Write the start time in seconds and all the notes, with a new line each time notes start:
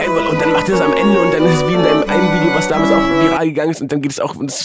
0.00 G#3 E4 B4
0.35 D4
0.68 A#3 C#4 F#4 C#5
1.37 B3 D5
1.71 A3 C#4
2.05 G3 D4 B4 F#5
2.38 F#3
2.72 G3 C#4 E4 E5
3.06 E3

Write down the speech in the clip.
einfach, und dann macht er das am Ende und dann ist es wie in deinem einen Video, was damals auch viral gegangen ist und dann geht es auch, und das